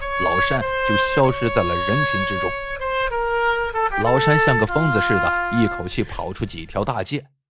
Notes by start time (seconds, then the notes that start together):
0.00 C#5
0.60 C5
1.23 C#5
2.80 C5
3.10 A#4
3.73 A4
3.91 G4
4.04 A4
4.67 F4